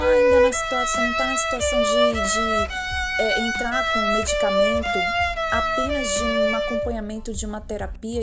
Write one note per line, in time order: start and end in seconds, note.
0.00 0.52 B4
0.52 1.59 E5
1.59 2.13 D5
2.14 2.67 E5
2.69 3.71 F#5
3.71 4.25 E5
4.27 4.80 D5
4.82 5.35 F5
5.35 5.88 E5
5.88 6.95 D5